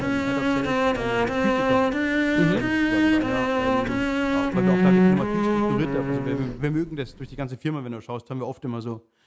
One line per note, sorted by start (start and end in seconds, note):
0.00 0.64 C#4
0.64 0.95 C4
0.95 1.27 A#3
1.28 1.92 C4
1.92 2.57 D4
2.60 3.21 D#4
3.21 3.86 C4
3.87 4.52 C#4
4.52 5.17 F#3
5.18 5.80 G#3
5.80 6.45 C#3